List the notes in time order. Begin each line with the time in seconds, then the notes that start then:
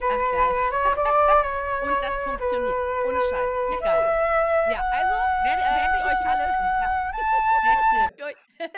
0.00 B4
0.71 C#5
0.96 D5
1.42 C#5
2.39 B4
3.81 E5
4.76 F#5
7.12 A5